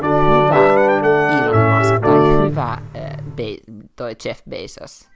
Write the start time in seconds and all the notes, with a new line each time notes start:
0.00 D3 D4 F#4 D5
0.51 G3 B4 E5
0.76 F#5
0.89 G5
1.01 A3 A4 F#5
1.51 A2 C#4 E5
1.78 G4
1.99 D3 A3 F#4 D5